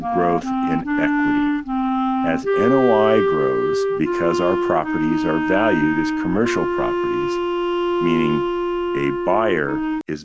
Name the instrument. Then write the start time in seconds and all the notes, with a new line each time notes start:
clarinet
0.00 A#3
0.42 C4
0.83 D4
1.63 C4
2.43 G4
4.02 F4
4.80 D#4
6.41 F4
9.62 D#4